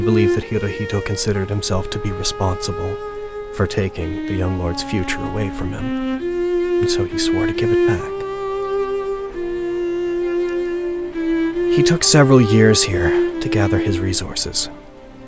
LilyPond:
\new Staff \with { instrumentName = "viola" } { \time 4/4 \tempo 4 = 135 f'4 ais'2 gis'4~ | gis'1~ | gis'4 dis'4 cis'2~ | cis'4 c'4 f'2 |
e'4 f'4 g'2~ | g'4 f'2.~ | f'4 e'4 f'4 g'4~ | g'4 f'4 e'2 | }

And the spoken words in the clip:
believe that Hirohito considered himself to be responsible for taking the young lord's future away from him, and so he swore to give it back. He took several years here to gather his resources.